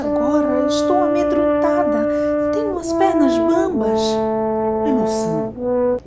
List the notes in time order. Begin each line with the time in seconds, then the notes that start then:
0.02 D4
2.79 E4
3.69 A3
5.55 B3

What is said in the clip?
agora estou amedrontada, tenho as pernas bambas. Emoção.